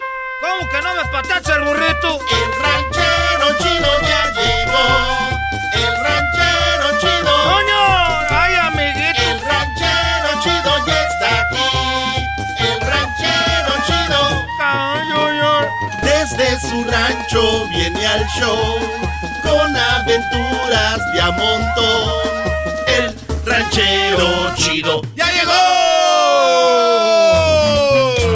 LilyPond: \new Staff \with { instrumentName = "trumpet" } { \time 4/4 \tempo 4 = 83 c''2 d''4 c''4 | d''4 e''4 f''4 g''4 | f''4 d''4 c''4 f''4 | g''4 a''2 f''4 |
g''2 gis''2 | ais''2 gis''2~ | gis''2. g''4~ | g''4 f''4. dis''4. | }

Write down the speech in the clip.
¿Cómo que no me patacha el burrito? El ranchero chido ya llegó. El ranchero chido. ¡Coño! ¡Ay, amiguito! El ranchero chido ya está aquí. El ranchero chido. Desde su rancho viene al show aventuras de a montón. El ranchero chido ya llegó.